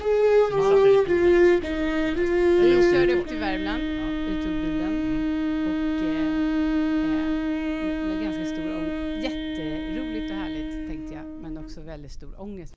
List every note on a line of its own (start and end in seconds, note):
0.00 0.51 G#4
0.51 1.06 G4
1.06 1.61 F4
1.62 2.15 D#4
2.15 3.24 F4
3.25 11.71 D#4